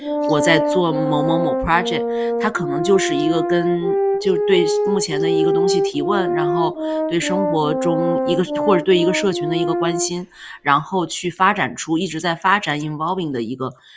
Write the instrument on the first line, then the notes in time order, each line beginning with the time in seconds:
horn
0.00 D4
0.84 C4
1.70 A#3
2.54 F4
3.80 G4
4.20 G#4
5.08 G4
5.93 F4
6.73 D#4
7.20 D4
7.59 C4
8.44 D4
8.88 D#4
9.28 F4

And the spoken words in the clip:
我在做某某某 project，它可能就是一个跟就对目前的一个东西提问，然后对生活中一个或者对一个社群的一个关心，然后去发展出一直在发展 involving 的一个